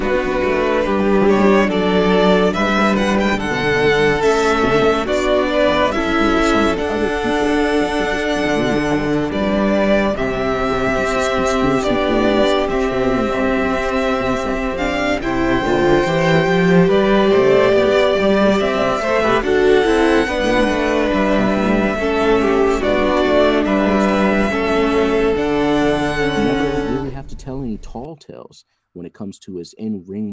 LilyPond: <<
  \new Staff \with { instrumentName = "violin" } { \time 4/4 \tempo 4 = 71 b'4. cis''8 d''4 e''8 fis''16 g''16 | fis''4 e''4 d''4 e''4 | fis''2. d''4 | e''2 d''4 e''4~ |
e''4. f''8 g''2 | d''2 e''4 fis''4~ | fis''4 e''2 d''4 | e''2 fis''2 | }
  \new Staff \with { instrumentName = "violin" } { \time 4/4 fis'4 g'4 a'4 b'4 | a'2 fis'8 b'8 a'4~ | a'2. b'4 | g'1~ |
g'2 c''2 | b'8 c''8 d''4. c''16 b'16 a'4 | b'2 a'8 g'8 fis'4 | b'4 a'2. | }
  \new Staff \with { instrumentName = "viola" } { \time 4/4 d'1~ | d'4 cis'4 d'4 e'4 | d'1 | c'2 d'4 c'4~ |
c'4. d'8 e'8 f'8 g'4~ | g'2~ g'8 a'16 g'16 fis'8 e'8 | d'2 cis'4 d'4~ | d'4 cis'4 d'4 cis'4 | }
  \new Staff \with { instrumentName = "cello" } { \time 4/4 b8 a8 g4 fis4 g4 | d4 a4 b4 cis'4 | d'2 d4 g4 | c4 c'4 b4 c'4~ |
c'2 c8 d8 e8 f8 | g8 a8 b8 g8 c'8 a8 d'8 c'8 | b8 a8 g4 a4 b8 a8 | g4 a4 d2 | }
>>